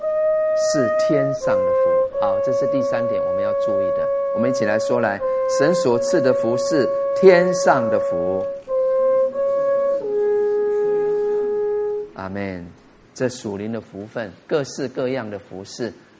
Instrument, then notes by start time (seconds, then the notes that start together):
horn
0.00 D#5
1.40 C5
2.11 C#5
5.19 C5
5.88 C#5
8.67 C5
9.32 C#5
10.01 G#4